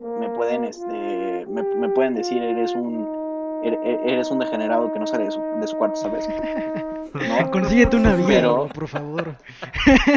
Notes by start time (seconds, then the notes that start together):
0.00 A#3
0.72 F4
1.45 G4
2.12 F4
2.83 D#4
7.12 C4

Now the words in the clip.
Me pueden, este, me, me pueden decir, eres un, eres un degenerado que no sale de su, de su cuarto, ¿sabes? ¿No? Consíguete una vida, Pero- por favor.